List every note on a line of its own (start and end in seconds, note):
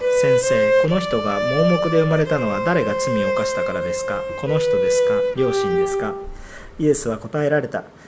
0.00 0.42 B4
0.42 0.87 C5
0.89 2.23 D5
2.25 4.46 C5
4.46 5.35 B4
5.35 6.24 G4